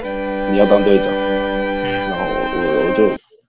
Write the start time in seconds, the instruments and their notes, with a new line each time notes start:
0.00 cello G3, viola D4, violin B4 G5
2.11 cello C4, violin C5
2.17 viola D#4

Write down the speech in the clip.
你要当队长。嗯然后我我我就